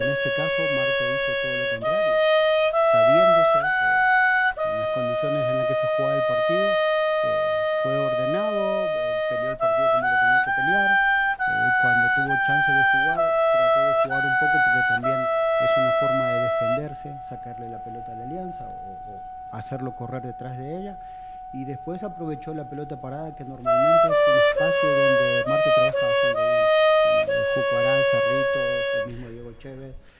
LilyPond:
\new Staff \with { instrumentName = "clarinet" } { \time 4/4 \tempo 4 = 66 cis''2 dis''4 e''4 | fis''4 dis''2.~ | dis''2~ dis''8 e''8 fis''8 g''8~ | g''8 fis''4 g''4 e''4 fis''8~ |
fis''8 e''2 fis''4.~ | fis''1~ | fis''2 e''8 d''8 cis''4 | dis''8 cis''8 dis''4 cis''2 | }